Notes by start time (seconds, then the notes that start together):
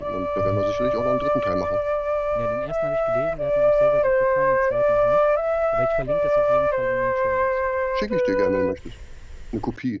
0.00 D5
2.67 E5
3.37 D5
4.03 C5
4.70 D5
5.36 E5
6.06 D5
6.71 C5
8.09 B4